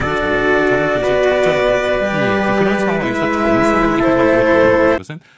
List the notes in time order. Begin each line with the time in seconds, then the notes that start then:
0.00 D4 F#4 A4 D5
1.01 B3 B4
2.00 G3 G4
3.00 G#3 E4 E5
3.99 A3 A4 C5